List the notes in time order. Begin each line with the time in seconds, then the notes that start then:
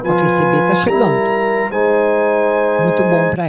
0.00 F3 F4 B4 G#5
0.86 G3 E4 A#4 A#5
1.70 G#3 D#4 C5 G#5